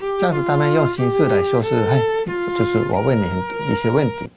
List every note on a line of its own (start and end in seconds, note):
0.00 0.32 G4
0.32 0.97 F4
0.97 1.62 G4
1.62 2.27 A4
2.27 2.93 F4
2.95 4.26 A#4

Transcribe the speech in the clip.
但是他们用形式来说是，嘿，就是我问你很多一些问题。